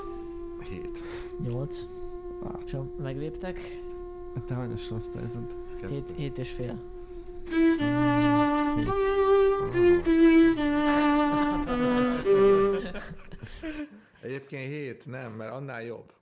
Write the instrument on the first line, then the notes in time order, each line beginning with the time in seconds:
viola
0.00 F4
7.51 E4
7.78 D4
8.86 G4
9.73 F4
10.05 E4
10.56 D4
11.67 B3
12.24 G3